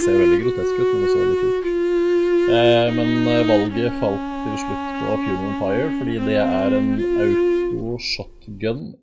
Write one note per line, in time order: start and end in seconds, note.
0.00 0.40 F4
0.40 1.62 F#4
1.62 2.85 F4
2.87 3.69 D#4
3.69 6.16 C#4
6.17 6.97 C4
6.97 7.79 F4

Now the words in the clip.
ser veldig grotesk ut, men også veldig kult. Eh, men eh, valget falt til slutt på Funeral Empire, fordi det er en auto-shotgun